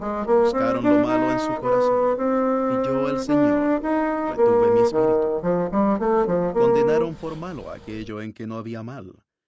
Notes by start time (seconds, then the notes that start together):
0.00 G#3
0.26 A#3
0.52 C4
0.82 D4
1.06 D#4
1.62 B3
2.17 C4
3.27 D4
3.82 D#4
4.36 A#3
4.91 D#3
5.42 F3
5.71 G3
5.99 A3
6.26 F3
6.53 A#3